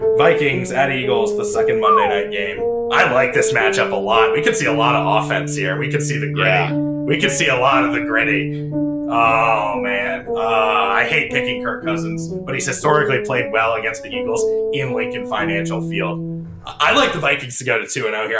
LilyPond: \new Staff \with { instrumentName = "tuba" } { \time 4/4 \tempo 4 = 117 a4 fis4 gis4 a4 | gis4 ais4 b8 a8 g4 | a4 d2.~ | d4 d'4 cis'4 d'4 |
d4 d'4 cis'4 b4 | ais2 b4 e4 | fis4 gis4 cis'4. b8 | a4 b4 e2 | }